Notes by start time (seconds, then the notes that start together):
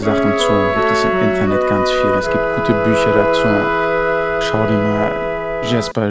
0.00 C#4 G#4 C#5 E5
0.36 B3
0.73 A3 F#4
1.10 F#3
1.46 B3 B4 D#5
2.22 E3 G#4 E5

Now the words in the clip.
Sachen zu. Gibt es im Internet ganz viel. Es gibt gute Bücher dazu. Schau dir mal Jasper